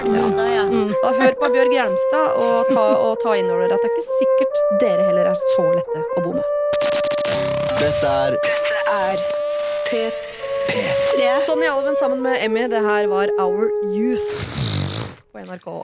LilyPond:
\new Staff \with { instrumentName = "horn" } { \time 4/4 \tempo 4 = 133 g'2 c''4 b'4 | c''2. ais'4~ | ais'4 c''4 d''2 | c''4 ais'8 c''8 d''2~ |
d''1~ | d''2. cis''8. b'16 | cis''4. b'8 cis''4 b'8 a'8 | gis'1 | }